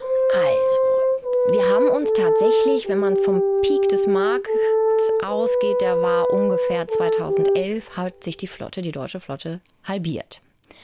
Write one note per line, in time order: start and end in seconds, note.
0.00 1.22 C5
1.22 2.01 B4
2.01 2.82 A4
2.84 4.45 G4
4.45 5.26 A4
5.27 6.88 B4
6.88 7.26 A4
7.26 7.66 G4